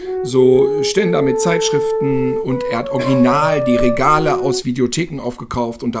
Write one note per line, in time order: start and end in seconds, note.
0.00 0.31 F#4
0.32 0.94 G#4
0.94 2.48 A4
2.48 2.79 B4
2.79 3.39 C#5
3.39 4.01 D5
4.01 4.62 F#4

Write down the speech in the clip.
so Ständer mit Zeitschriften und er hat original die Regale aus Videotheken aufgekauft und da